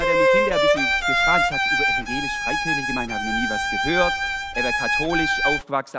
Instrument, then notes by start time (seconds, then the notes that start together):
violin
0.00 C5
0.51 D5
0.77 G5
1.01 F5
1.51 G5
2.05 G#5
3.09 G5
4.54 G#5
5.09 G5